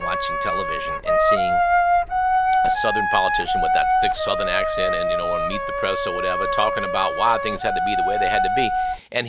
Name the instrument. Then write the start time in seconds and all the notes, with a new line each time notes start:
flute
0.00 C#5
1.05 D#5
1.35 F5
2.08 F#5
2.74 G#5
3.45 F#5
4.16 D#5
5.50 C#5
7.58 F#5